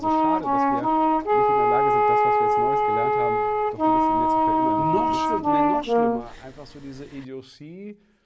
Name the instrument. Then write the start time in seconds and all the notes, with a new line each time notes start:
saxophone
0.00 D#4
0.40 C#4
0.81 D#4
1.24 G#4
3.75 D#4
5.41 D4
5.83 A#3